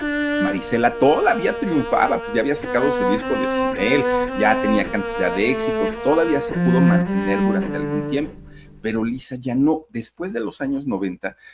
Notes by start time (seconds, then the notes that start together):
0.00 D4
0.54 A#3
2.64 B3
3.20 C4
3.76 B3
4.28 C4
4.86 A#3
5.41 A3
5.93 A#3
6.54 F3
7.06 G3
7.67 D3